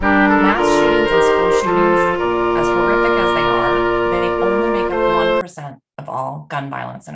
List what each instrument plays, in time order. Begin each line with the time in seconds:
0.00 bassoon G3, clarinet D4, oboe G4, flute A#4
0.28 oboe A4
0.53 bassoon D3, clarinet F4, oboe A#4
1.04 bassoon D#3, clarinet G4, flute C5
1.64 bassoon F3, clarinet F4, oboe A4
2.18 bassoon A#2, oboe A#4, flute D5
4.36 bassoon A#3
4.90 bassoon A3, oboe C5, flute C5